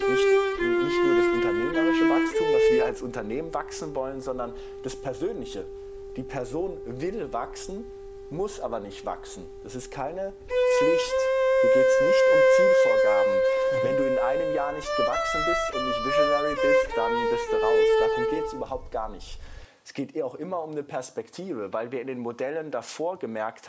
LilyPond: \new Staff \with { instrumentName = "violin" } { \time 4/4 \tempo 4 = 103 g'4 f'2 e'4 | a'4 g'2.~ | g'1~ | g'1~ |
g'2 b'4 c''4~ | c''1~ | c''4. d''8 e''4 d''4~ | d''8 c''8 ais'4 a'2 | }